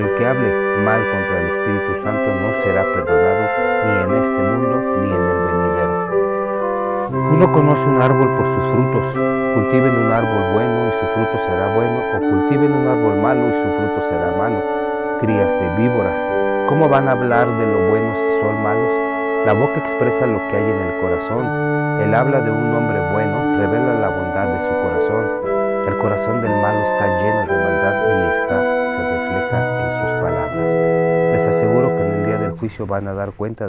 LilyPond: <<
  \new Staff \with { instrumentName = "trumpet" } { \time 4/4 \tempo 4 = 59 d''2 e''4 f''4 | e''8 d''2~ d''8 c''4~ | c''4 e''4 g''2 | fis''2. g''4~ |
g''4 e''2.~ | e''4 fis''2.~ | fis''4 e''4 a''4 g''4 | fis''4.~ fis''16 e''2~ e''16 | }
  \new Staff \with { instrumentName = "horn" } { \time 4/4 b'2 c''2~ | c''2 b'4 g'4~ | g'4 c''4 a'2~ | a'2. b'4~ |
b'4 a'2.~ | a'1 | b'2 c''4 b'4~ | b'4. a'8 gis'2 | }
  \new Staff \with { instrumentName = "trombone" } { \time 4/4 g'2. a'4 | g'4 a'4 g'8 f'8 e'4~ | e'4 g'4 e'2 | d'1~ |
d'4 cis'2.~ | cis'4 d'2.~ | d'4 e'4 dis'4 e'4~ | e'4 dis'4 b2 | }
  \new Staff \with { instrumentName = "tuba" } { \time 4/4 g2 c'8 b8 a8 b8 | c'4 f4 g4 c4~ | c4 c'4 cis'2 | d'2 cis'4 b4 |
g4 a2.~ | a4 d2 d'8 cis'8 | b8 a8 g4 fis4 g8 a8 | b4 b,4 e2 | }
>>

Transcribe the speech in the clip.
el que hable mal contra el Espíritu Santo no será perdonado ni en este mundo ni en el venidero. Uno conoce un árbol por sus frutos. Cultiven un árbol bueno y su fruto será bueno, o cultiven un árbol malo y su fruto será malo. Crías de víboras, ¿cómo van a hablar de lo bueno si son malos? La boca expresa lo que hay en el corazón. El habla de un hombre bueno revela la bondad de su corazón. El corazón del malo está lleno de maldad y está se refleja en sus palabras. Les aseguro que en el día del juicio van a dar cuenta